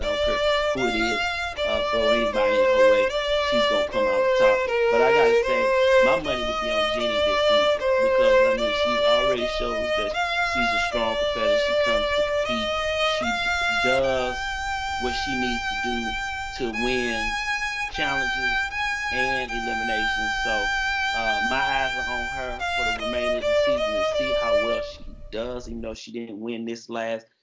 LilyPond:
\new Staff \with { instrumentName = "violin" } { \time 4/4 \tempo 4 = 77 d''4 f''4 d''4 c''4 | d''4 c''4 ais'4 c''4 | dis''4 d''4 c''4 d''4 | dis''4 f''4 d''2 |
dis''4 f''4 g''2~ | g''4. gis''4. g''4 | gis''4 g''2.~ | g''4 f''8 dis''8 d''8 dis''8 d''4 | }